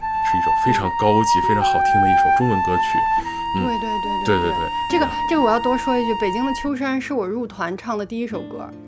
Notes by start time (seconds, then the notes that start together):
0.00 A5
0.83 A#5
1.60 G5
2.40 A5
3.23 A#5